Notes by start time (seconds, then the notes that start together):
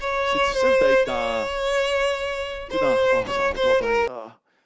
0.00 C#5
0.53 C5
1.05 C#5
2.70 C5
3.26 C#5
3.56 C5
3.81 A#4